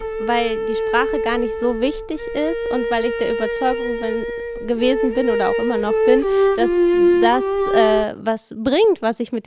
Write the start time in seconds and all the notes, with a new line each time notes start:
0.00 A4
2.18 A#4
4.78 A4
5.12 A#4
5.86 A4
6.22 G4
6.58 F4
7.30 G4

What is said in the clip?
weil die Sprache gar nicht so wichtig ist und weil ich der Überzeugung bin, gewesen bin oder auch immer noch bin, dass das äh, was bringt, was ich mit